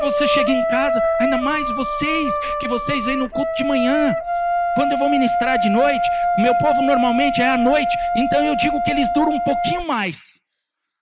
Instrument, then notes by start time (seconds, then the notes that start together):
flute
0.00 D5
0.46 E5
1.40 D5
3.32 E5
4.20 F5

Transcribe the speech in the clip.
você chega em casa, ainda mais vocês, que vocês vêm no culto de manhã. Quando eu vou ministrar de noite, o meu povo normalmente é à noite, então eu digo que eles duram um pouquinho mais.